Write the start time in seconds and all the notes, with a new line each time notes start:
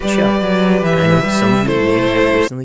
0.00 G3 G4 B4 D5
0.41 F#3
0.82 E3 E5
1.23 G3
1.65 A3 E4 A4 C5